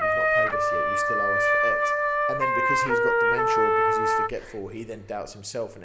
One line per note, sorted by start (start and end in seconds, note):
0.00 0.48 D#5
0.51 2.40 D5
2.40 2.87 C5
2.89 3.36 A#4
3.36 4.32 A4